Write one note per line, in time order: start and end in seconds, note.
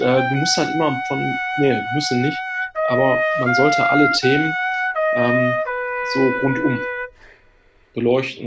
0.00 0.17 F#5
0.17 0.34 G5
0.34 2.72 F#5
2.74 3.45 D#5
3.45 4.18 F5
4.21 4.94 F#5
4.95 5.65 D#5
5.65 7.11 B4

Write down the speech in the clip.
äh, du musst halt immer von, nee, müssen nicht, aber man sollte alle Themen ähm, so rundum beleuchten